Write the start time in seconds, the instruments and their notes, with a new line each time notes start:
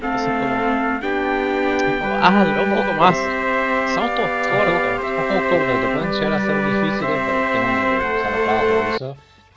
0.00 cello A3, viola C4, trumpet A4 F5
1.01 cello B3, viola D4, trumpet G4 G5
2.01 cello G3, viola G4, trumpet B4
3.00 cello C4, trumpet C5 E5
4.00 cello B3, trumpet D5 F5
4.97 cello C4, trumpet C5 E5
6.00 cello G3, trumpet B4 D5
7.00 cello C4, trumpet C5 E5
7.99 cello A3, viola A4, trumpet F#5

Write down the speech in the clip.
Entonces como... Es como, ah, duró un poco más. Son juegos Son juegos- cortos. Son juegos cortos que te pueden llegar a ser difíciles por el tema de usar la password y eso.